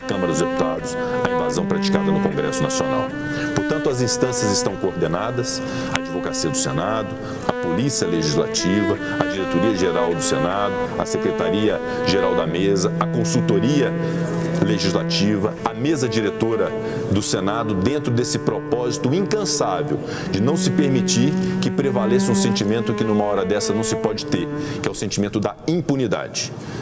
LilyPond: \new Staff \with { instrumentName = "cello" } { \time 4/4 \tempo 4 = 77 c'4 b4 g4 c'4 | d'4 b4 c'2~ | c'4. b8 a4 e'8 d'8 | c'8 b8 c'8 b8 a4 b4 |
e1 | a2 d2~ | d2 fis2 | g4 gis4 a4 d4 | }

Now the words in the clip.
Câmara dos Deputados, a invasão praticada no Congresso Nacional. Portanto, as instâncias estão coordenadas, a Advocacia do Senado, a Polícia Legislativa, a Diretoria Geral do Senado, a Secretaria Geral da Mesa, a Consultoria Legislativa, a mesa diretora do Senado, dentro desse propósito incansável de não se permitir que prevaleça um sentimento que numa hora dessa não se pode ter, que é o sentimento da impunidade.